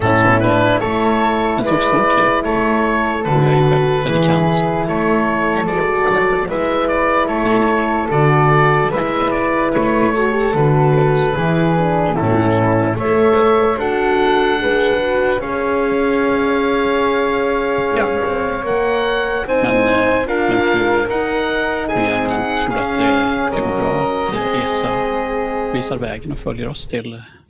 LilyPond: <<
  \new Staff \with { instrumentName = "oboe" } { \time 4/4 \tempo 4 = 74 a'8 b'8 cis''4 d''4 cis''4 | b'2 cis''4 d''4 | e''8 d''8 cis''4 d''4 e''8 d''8 | cis''4 b'2 a'4 |
e''4 fis''2 f''4~ | f''2. fis''4 | gis''4 f''4 fis''4 gis''8 fis''8 | f''4 dis''2. | }
  \new Staff \with { instrumentName = "flute" } { \time 4/4 e'4 a'4 b'4 a'4~ | a'4 gis'4 a'2 | b'4 a'2 b'4~ | b'8 a'4. gis'4 e'4 |
cis''4 a'4 b'4 cis''4~ | cis''1 | c''4 ais'2 gis'4~ | gis'4 ais'4 gis'2 | }
  \new Staff \with { instrumentName = "horn" } { \time 4/4 cis'8 d'8 e'2. | fis'4 e'2 fis'4 | e'2 fis'4 e'4~ | e'8 fis'16 g'16 fis'4 e'8 d'8 cis'4 |
a'4 fis'4 gis'8 fis'8 gis'4~ | gis'2. ais'4 | dis'4 f'4 dis'2 | cis'2 c'2 | }
  \new Staff \with { instrumentName = "double bass" } { \time 4/4 a,4 a4 gis4 a4 | d4 e4 a4 gis8 fis8 | gis4 a4 d4 gis4 | a4 d4 e4 a,4 |
a4 d'2 cis'4~ | cis'2~ cis'8 c'8 ais4 | c'4 d'4 dis'4 c'4 | cis'4 fis4 gis2 | }
>>